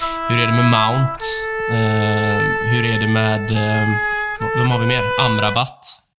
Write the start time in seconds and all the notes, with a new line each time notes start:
0.00 E4
1.20 A4
3.53 G#4
4.39 A4
4.70 B4